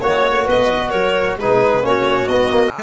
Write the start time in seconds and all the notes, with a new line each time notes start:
0.00 A#3 F#4 C#5
0.44 B3 B4 D#5
0.90 F#3 A#4 C#5
1.37 G#3 D#4 G#4 B4
1.81 A#3 C#4 F#4 C#5
2.27 B3 D#5
2.50 A#3